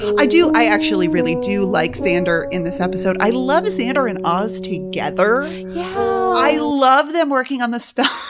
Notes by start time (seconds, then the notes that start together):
0.00 G#3
0.42 D#4
1.15 B3
1.99 C#4
2.78 F#3
5.95 A#3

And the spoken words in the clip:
I do, I actually really do like Xander in this episode. I love Xander and Oz together. Yeah. I love them working on the spell.